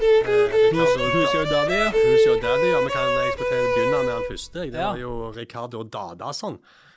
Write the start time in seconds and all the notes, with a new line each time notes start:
0.00 A4
0.25 G#4
0.51 A4
0.74 B4
0.97 C#5
1.45 D5
1.69 E5
1.92 A4
2.42 B4
2.88 C#5
3.37 B4